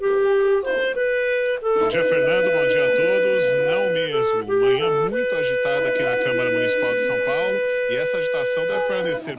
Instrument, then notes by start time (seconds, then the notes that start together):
clarinet
0.00 G4
0.62 C5
0.95 B4
1.62 A4
1.92 B4
4.10 A4
4.47 G4
4.78 A4
5.11 B4